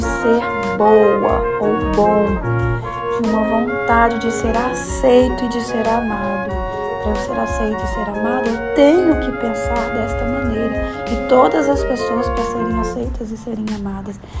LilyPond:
<<
  \new Staff \with { instrumentName = "trumpet" } { \time 4/4 \tempo 4 = 148 ais'4 f''4 dis''4 cis''8 c''8 | cis''4 c''4 ais'4 cis''4 | dis''4 f''4 fis''4 gis''4 | ais''2 gis''2 |
ais''2 gis''4 ais''4 | gis''4 fis''2 f''4~ | f''2 dis''4 f''4~ | f''4 dis''4 cis''4 c''4 | }
  \new Staff \with { instrumentName = "horn" } { \time 4/4 f'4 ais'4 c''4 ais'4~ | ais'4 a'4 f'4 ais'4~ | ais'8 gis'4. ais'4 b'4 | cis''8 b'8 cis''8 ais'8 dis''4 cis''4~ |
cis''1 | c''4 cis''4 dis''4 cis''4~ | cis''2 dis''4 cis''4~ | cis''4. c''4 ais'4 a'8 | }
  \new Staff \with { instrumentName = "trombone" } { \time 4/4 cis'8 dis'8 f'4 fis'8 f'4. | fis'8 dis'8 c'8 cis'16 dis'16 cis'4 f'4 | dis'4 cis'2.~ | cis'4 fis'2 f'4 |
fis'2 f'4 fis'8 f'8 | dis'4 ais'4 gis'2~ | gis'1 | ais'4. f'2~ f'8 | }
  \new Staff \with { instrumentName = "tuba" } { \time 4/4 ais8 c'8 cis'4 a4 ais4 | dis4 f4 ais,4 ais4 | c'4 cis'4 ais8 gis8 fis8 f8 | fis8 gis8 fis4 b4 cis'4 |
fis8 gis8 ais8 b8 cis'4 fis4 | gis4 ais4 c'4 cis'4~ | cis'2 c'4 cis'8 c'8 | ais8 gis8 g8 a8 ais4 f4 | }
>>